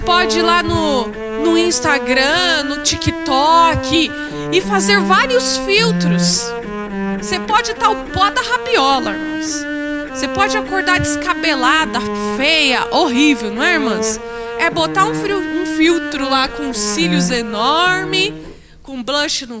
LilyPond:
\new Staff \with { instrumentName = "cello" } { \time 4/4 \tempo 4 = 104 a4 gis4 a4 b4 | c'8 d'8 e'4 c'4 d'8 d8 | g4 c'4 f4 ais8 gis8 | g8 gis8 ais8 c'8 d'8 ais4 dis'8~ |
dis'8 d'4 c'4 d'4 dis'8~ | dis'8 gis4 ais2 a8~ | a8 ais4 dis4 dis'4 d'8 | c'8 ais8 gis8 f8 ais4 dis4 | }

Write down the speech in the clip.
pode ir lá no, no Instagram, no TikTok e fazer vários filtros. Você pode estar o pó da rabiola, irmãos. Você pode acordar descabelada, feia, horrível, não é, irmãs? é botar um, frio, um filtro lá com cílios enorme, com blush no